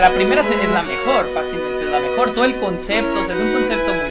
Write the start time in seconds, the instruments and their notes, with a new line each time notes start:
0.00 cello B3, viola F#4, violin B4 D#5
0.40 cello G#3, viola G#4, violin E5
0.82 cello A#3, viola F#4, violin C#5 F#5
1.04 violin E5
1.22 cello B3, violin B4 D#5
2.88 cello C#4, viola E4, violin A#4 C#5
3.29 cello D#4, viola F#4, violin B4 F#5
3.69 viola E4, cello E4, violin G#5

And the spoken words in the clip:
la primera es la mejor, fácilmente es la mejor. Todo el concepto, o sea, es un concepto muy